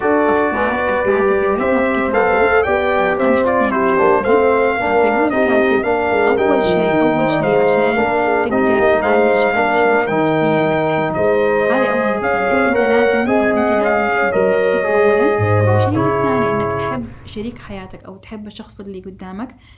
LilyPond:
<<
  \new Staff \with { instrumentName = "trumpet" } { \time 4/4 \tempo 4 = 113 d''2. e''4 | f''4 g''4 e''8 d''8 c''4 | f''2 dis''4 f''4 | g''2 f''2 |
dis''4 f''2 g''4~ | g''4 dis''2 f''4 | fis''4 gis''8 fis''8 f''4 dis''4~ | dis''2 cis''2 | }
  \new Staff \with { instrumentName = "horn" } { \time 4/4 a'4 b'2 c''4~ | c''4 d''4 c''4 g'4 | c''4 ais'4 g'4 ais'4~ | ais'4. c''16 d''16 c''4 ais'8 gis'8 |
g'4 c''4 ais'2~ | ais'4 c''2 cis''4~ | cis''4 dis''4. cis''4.~ | cis''4 c''4 gis'2 | }
  \new Staff \with { instrumentName = "trombone" } { \time 4/4 fis'2 g'2 | a'4 g'4. f'8 e'8 d'8 | c'4 d'4 dis'4 d'4 | dis'2. d'4 |
dis'2 d'4 dis'4~ | dis'2 gis'2 | ais'4 gis'2 ais'4 | gis'4. fis'8 e'2 | }
  \new Staff \with { instrumentName = "tuba" } { \time 4/4 d'4 b4 g4 c'4 | b8 a8 b4 c'4. ais8 | a4 ais4 c'4 ais8 gis8 | g8 f8 dis4 gis4 ais4 |
c'8 ais8 gis4 ais4 dis4~ | dis4 gis2 cis'8 c'8 | ais4 c'4 cis'4 fis4 | gis4 gis,4 cis2 | }
>>